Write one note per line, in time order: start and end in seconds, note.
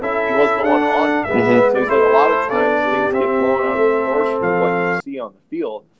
0.00 0.61 C#4
0.00 0.65 E4
0.00 1.25 A4
0.00 0.64 E5
0.61 1.23 D4
0.61 1.27 D4
0.61 1.23 F#5
1.23 1.89 G#3
1.23 1.86 B3
1.23 1.88 B4
1.23 1.70 E5
1.74 1.89 D5
1.86 2.51 A3
1.86 2.48 E4
1.86 2.82 A4
1.86 2.49 C5
2.49 3.11 B3
2.49 3.11 D4
2.49 3.12 D5
2.83 3.75 G4
3.11 3.73 C4
3.11 5.00 C4
3.11 4.38 E5
3.75 4.39 A3
3.75 5.00 A4
4.41 5.00 F3
4.41 5.00 F5